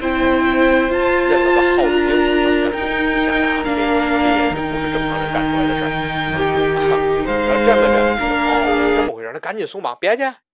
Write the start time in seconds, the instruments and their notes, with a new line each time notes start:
0.00 cello C4, viola E4, violin C5 G5
0.89 cello F4, viola F4, violin A5
1.77 cello D4, violin A#4 A#5
2.72 cello D#4, viola D#4, violin G5
3.64 cello A#3, viola D4, violin F5
4.50 cello D#3, viola D#4, violin G5
6.36 violin G4
7.24 cello G#3, violin C5 F5
8.19 cello A#3, viola D4, violin A#4
8.65 violin G#4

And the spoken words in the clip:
哦哦哦，认了个耗子精当干闺女，你想想啊，这这也是不是正常人干出来的事儿。那是，啊，然后这么着，李靖哦是这么回事，那赶紧松绑，别去，